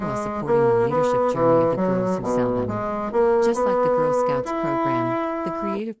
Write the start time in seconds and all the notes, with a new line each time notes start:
0.00 G#3
0.46 A#3
0.89 B3
1.33 E3
1.76 F#3
2.22 B2
2.67 G#3
3.12 A#3
3.54 B3
4.44 E4